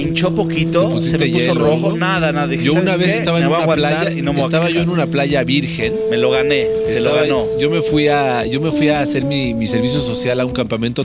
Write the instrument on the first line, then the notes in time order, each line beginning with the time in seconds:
tuba
0.00 E3
5.77 A3
8.69 D4
9.19 C#4
9.66 B3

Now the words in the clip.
hinchó poquito, ¿Te pusiste se me puso hielo o rojo. algo? Nada, nada. Dije, Yo ¿sabes una vez qué? estaba en Me voy a una aguantar playa y no me voy a estaba yo en una playa virgen. Me lo gané, se lo Estaba- ganó. Yo me fui a, yo me fui a hacer mi, mi servicio social a un campamento